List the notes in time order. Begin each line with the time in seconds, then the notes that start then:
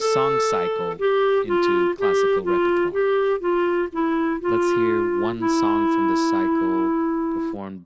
0.00 A4
0.98 G4
1.45 F4
1.98 G4
2.42 F4
2.91 G4
3.39 F4
3.92 E4
4.40 F4
5.38 E4